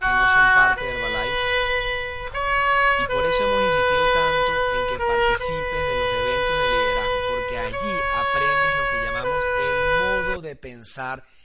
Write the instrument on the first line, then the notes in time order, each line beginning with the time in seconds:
oboe
0.01 F#4
0.76 B4
2.33 C#5
3.08 B4
4.98 A#4
5.39 B4
7.71 C#5
9.23 B4